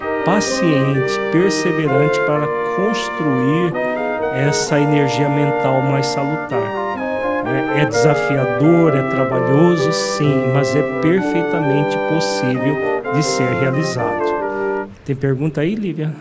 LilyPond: <<
  \new Staff \with { instrumentName = "trumpet" } { \time 4/4 \tempo 4 = 129 dis''2 d''4 dis''4 | f''4 d''2. | dis''8 f''8 fis''4 f''2~ | f''2 ais''4 gis''4 |
g''4 f''4 g''8 f''8 e''4 | d''2 e''2 | fis''4 g''2 dis''4 | f''4. dis''8 d''8 c''8 ais'4 | }
  \new Staff \with { instrumentName = "horn" } { \time 4/4 ais'4 c''4 ais'2 | c''4 ais'2. | fis'8 gis'8 ais'2.~ | ais'2 d''4 c''4 |
ais'8 c''8 d''2~ d''8 c''8~ | c''4 b'4 c''4. b'8 | a'4 b'2 g'4 | c''8 ais'8 a'8 g'8 f'4 g'4 | }
  \new Staff \with { instrumentName = "trombone" } { \time 4/4 g'1 | f'1 | dis'2 d'2~ | d'2 g'8 f'8 dis'8 f'8 |
g'8 a'8 ais'8 gis'8 g'2 | a'4 g'2. | d'2. dis'8 d'8 | c'2 d'2 | }
  \new Staff \with { instrumentName = "tuba" } { \time 4/4 dis'8 d'8 c'4 g4 dis4 | a4 ais2. | b4 ais8 gis8 ais2~ | ais2 g4 c'8 d'8 |
dis'4 ais4 b4 c'4 | f4 g4 c4 c'4 | d'4 g2 c'8 ais8 | a8 g8 f4 ais8 a8 g4 | }
>>